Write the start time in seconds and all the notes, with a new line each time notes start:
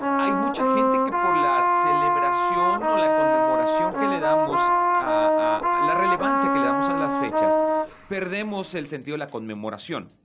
0.00 C#4
0.58 C4
1.11 F4
2.80 D#4
3.93 C#4
4.21 D#4
4.51 F4
5.04 D#4
5.62 F4
6.19 C#4
7.31 D#4